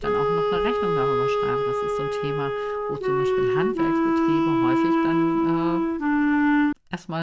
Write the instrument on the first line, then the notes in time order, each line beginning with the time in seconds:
clarinet
0.02 G#4
3.00 F#4
3.75 E4
5.99 D4